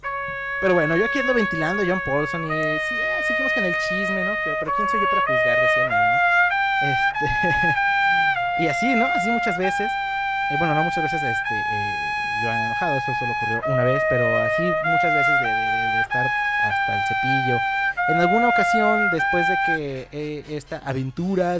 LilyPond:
\new Staff \with { instrumentName = "trumpet" } { \time 4/4 \tempo 4 = 97 cis''1 | dis''2.~ dis''8 cis''8~ | cis''8 dis''4 f''4 g''4 gis''8~ | gis''8 g''4 f''2 g''8~ |
g''2~ g''8 gis''4.~ | gis''2 dis''2 | f''4 g''4 gis''4 g''4~ | g''4 f''2 g''4 | }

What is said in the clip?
Pero bueno, yo aquí ando ventilando a John Paulson y eh, seguimos con el chisme, ¿no? Pero ¿quién soy yo para juzgar? Decía el meme, ¿no? Este. y así, ¿no? Así muchas veces. Eh, bueno, no muchas veces este, eh, Joan enojado, eso solo ocurrió una vez, pero así muchas veces de estar hasta el cepillo. En alguna ocasión, después de que eh, esta aventura